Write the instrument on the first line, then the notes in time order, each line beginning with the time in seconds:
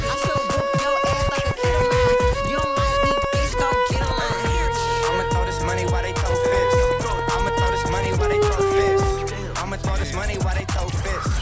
violin
0.00 C#5
1.57 B4
2.33 C#5
3.52 B4
3.92 A#4
6.25 B4
7.01 A#4
8.18 G#4
8.56 G4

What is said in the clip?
I should whoop your ass like a kid of mine. You don't like me, bitch, go get a line. I'ma throw this money while they throw fits. I'ma throw this money while they throw fits. I'ma throw this money while they throw fits.